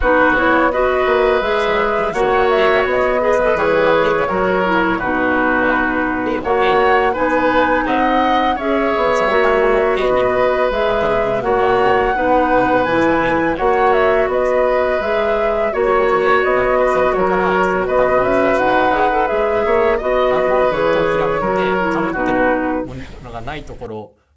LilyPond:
<<
  \new Staff \with { instrumentName = "flute" } { \time 4/4 \tempo 4 = 84 b'8 cis''8 dis''4 e''4 fis''8 e''8 | dis''4 cis''2 b'4~ | b'4 fis''4 gis''4 fis''4 | e''2 dis''4 e''4 |
fis''2 gis''4 fis''8 e''8 | dis''4 e''4 cis''4 dis''4 | cis''4 dis''8 e''8 fis''4 e''4 | dis''4 cis''2 b'4 | }
  \new Staff \with { instrumentName = "oboe" } { \time 4/4 fis'4 b'2 cis''4~ | cis''8 b'4. ais'4 fis'4~ | fis'4 cis''4 b'4 dis''4 | cis''2 b'2 |
cis''4 b'2 cis''4 | b'2 cis''4. b'8 | ais'4 b'2~ b'8 cis''8 | dis''8 b'4. ais'4 fis'4 | }
  \new Staff \with { instrumentName = "clarinet" } { \time 4/4 dis'8 e'8 fis'4 gis'4 fis'4~ | fis'8 gis'16 a'16 gis'4 fis'8 e'8 dis'4~ | dis'4 fis'4 dis'2 | gis'4 fis'2 gis'4 |
fis'4 dis'4 e'4 fis'4~ | fis'4 gis'4 fis'2~ | fis'2~ fis'8 gis'16 a'16 gis'4 | fis'4 gis'4 fis'8 e'8 dis'4 | }
  \new Staff \with { instrumentName = "bassoon" } { \time 4/4 b4. ais8 gis4 ais4 | b4 e4 fis4 b,4~ | b,4 ais4 b4 c'4 | cis'8 b8 ais4 b4 gis4 |
ais4 b4 e4 ais4 | b4 gis4 ais4 b4 | fis4 b8 cis'8 dis'4 gis8 ais8 | b4 e4 fis4 b,4 | }
>>